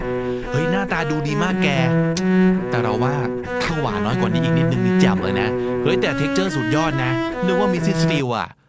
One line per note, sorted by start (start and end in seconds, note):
0.00 0.42 B2
0.45 0.88 B3
0.91 1.28 A#3
1.28 1.49 G#3
1.51 1.72 F#3
1.73 2.16 E3
2.16 2.58 F#3
2.58 3.44 B2
3.45 3.67 B3
3.69 3.88 A#3
3.88 4.09 G#3
4.12 4.30 F#3
4.30 4.73 E3
4.74 5.17 F#3
5.20 6.04 B2
6.04 6.47 C#4
6.48 6.90 D#4
6.90 7.32 E4
7.32 7.76 B3
7.79 8.20 E3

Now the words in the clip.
เฮ้ยหน้าตาดูดีมากแกแต่เราว่าถ้าหวานน้อยกว่านี้อีกนิดนึงนี่แจ่มเลยนะ เฮ้ยแต่ texture สุดยอดนะ นึกว่า Mrs. Fields อะ